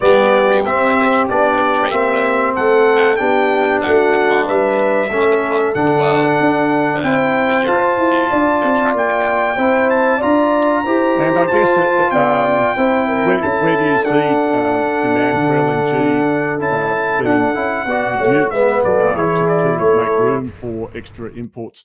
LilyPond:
<<
  \new Staff \with { instrumentName = "trumpet" } { \time 4/4 \tempo 4 = 94 d''4 e''4 d''4 e''4 | fis''4 g''4 fis''4 e''4~ | e''4 fis''2 g''4 | a''2 g''4. a''8 |
ais''2 a''4 g''4~ | g''4 a''4 fis''2~ | fis''2 a''4 fis''4~ | fis''4 e''8 d''8 cis''8 d''8 cis''4 | }
  \new Staff \with { instrumentName = "horn" } { \time 4/4 g'1 | a'4 g'4 fis'4 b'4 | a'2. c''4~ | c''4 d''2 c''4 |
d''4 c''2 d''4 | c''8 ais'8 a'2.~ | a'1 | d''8 cis''8 b'8 a'8 gis'4 a'4 | }
  \new Staff \with { instrumentName = "trombone" } { \time 4/4 b4 c'4 d'4 c'4~ | c'4 d'2. | cis'4 d'2 e'4 | f'2. e'4 |
f'4 g'4 f'2 | e'2 d'2~ | d'2 e'4 d'8 e'8 | fis'4 b4 e'2 | }
  \new Staff \with { instrumentName = "tuba" } { \time 4/4 g4 c'4 b4 ais4 | a4 b4 a4 g4 | a4 d4 d'4 c'4 | f'8 e'8 d'8 c'8 ais4 c'4 |
d'4 e'4 f'4 b4 | c'4 cis'4 d'2 | d4 d'4 cis'4 d'8 cis'8 | b8 a8 gis8 fis8 e4 a4 | }
>>